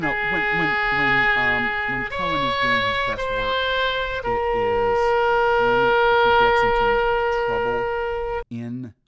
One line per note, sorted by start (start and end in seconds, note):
0.01 2.11 G#4
2.11 3.16 C#5
3.17 4.22 C5
4.23 8.43 A#4